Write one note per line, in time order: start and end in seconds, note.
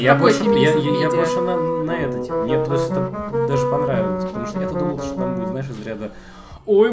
0.00 0.41 C#4
0.43 0.82 A#3
0.82 1.85 B3
1.85 2.26 B2
2.28 2.47 E3
2.47 2.67 D#3
2.67 2.88 E3
2.89 3.09 F#3
3.12 3.31 G#3
3.31 3.48 A#3
3.48 3.89 B3
3.91 4.32 F#3
4.32 4.53 G#3
4.53 4.72 F#3
4.72 4.93 F3
4.96 5.16 C#3
5.16 5.57 F#3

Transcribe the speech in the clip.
я такой больше, я, феминизм я- я медиа. больше на, на это, типа, мне просто это даже понравилось, потому что я-то думал, что там будет, знаешь, из ряда Ой,